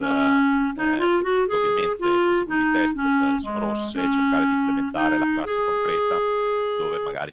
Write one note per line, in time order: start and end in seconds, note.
0.00 0.74 C#4
0.75 0.98 D#4
0.98 1.23 F4
1.23 1.47 F#4
1.47 1.96 G#4
1.99 2.46 F4
2.46 2.94 D#4
2.94 3.42 C#4
3.42 3.91 G#3
3.94 4.92 C#4
4.94 5.43 D#4
5.44 7.15 G#4